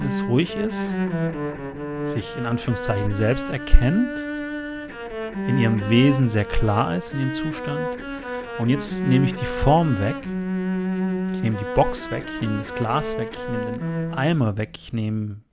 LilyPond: \new Staff \with { instrumentName = "cello" } { \time 4/4 \tempo 4 = 135 g4 a8 g8 fis8 e8 d8 cis8 | d4 ais4 b4 cis'4 | d'2. ais8 a8 | g4 c'4 ais2 |
dis'4 b4 cis'8 b8 ais8 gis8 | fis4 b4 cis'4 fis4~ | fis2 b4 e'8 dis'8 | cis'8 b8 a4 b4 e4 | }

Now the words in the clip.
ist, ruhig ist, sich in Anführungszeichen selbst erkennt, in ihrem Wesen sehr klar ist, in ihrem Zustand. Und jetzt nehme ich die Form weg, ich nehme die Box weg, ich nehme das Glas weg, ich nehme den Eimer weg, ich nehme